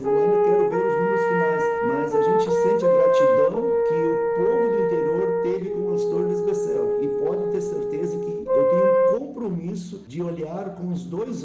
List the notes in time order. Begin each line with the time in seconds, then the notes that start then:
0.03 G#4
0.71 A#4
2.11 A4
2.47 A#4
2.81 C5
3.52 A#4
5.64 G#4
8.46 C5